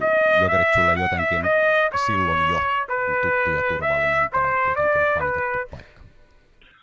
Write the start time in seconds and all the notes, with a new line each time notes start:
0.00 D#5
0.48 E5
0.96 F#5
1.18 E5
1.42 D#5
1.91 C#5
2.88 B4
3.81 E5
4.32 C5
4.75 D5
5.19 B4